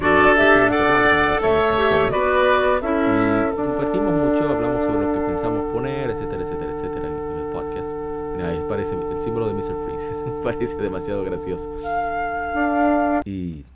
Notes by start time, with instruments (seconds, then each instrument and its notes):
0.00 bassoon D4, clarinet F#4, oboe A4, flute D5
0.36 clarinet G4, flute E5
0.69 clarinet A4, oboe D5, flute F#5
1.41 bassoon A3, oboe C#5, flute E5
1.77 clarinet G4
2.09 bassoon B3, clarinet F#4, oboe B4, flute D5
2.81 bassoon C#4, clarinet E4, oboe A4, flute E5
3.51 clarinet D4, bassoon D4, flute F#5
5.64 bassoon D3
11.82 flute F5
12.53 bassoon D4